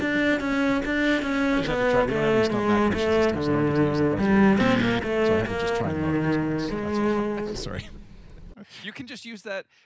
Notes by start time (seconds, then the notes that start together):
0.00 D4
0.40 C#4
0.85 D4
1.22 C#4
1.66 B3
2.09 A3
2.50 G#3
2.93 A3
3.34 D3
4.18 G3
4.58 C4
4.80 A#3
5.03 A3
5.46 A#3
5.84 D#3
6.70 G#3